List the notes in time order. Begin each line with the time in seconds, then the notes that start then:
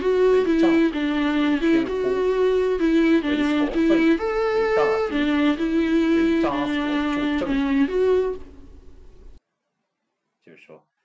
0.00 F#4
0.45 E4
0.93 D4
1.61 E4
1.87 F#4
2.79 E4
3.22 D4
3.74 E4
4.18 A4
5.10 D4
5.57 E4
6.51 D4
7.44 C#4
7.88 F#4